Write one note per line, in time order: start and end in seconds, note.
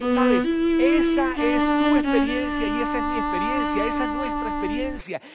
0.00 0.44 B3
0.44 1.35 E4
1.36 2.04 D4
2.04 2.26 C#4
2.26 4.99 D4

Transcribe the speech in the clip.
Sabes, esa es tu experiencia y esa es mi experiencia, esa es nuestra experiencia.